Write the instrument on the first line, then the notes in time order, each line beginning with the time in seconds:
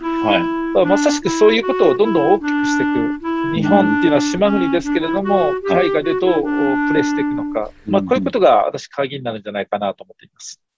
clarinet
0.00 E4
0.80 D4
1.22 E4
1.59 F#4
2.00 E4
2.39 D4
3.20 E4
3.59 D4
4.41 C#4
4.81 D4
4.99 E4
5.21 F#4
5.61 G4
6.01 F#4
6.22 E4
6.41 D4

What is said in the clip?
はい、まさしくそういうことをどんどん大きくしていく。日本っていうのは島国ですけれども、うん、海外でどうプレーしていくのか、まあ、こういうことが私、鍵になるんじゃないかなと思っています。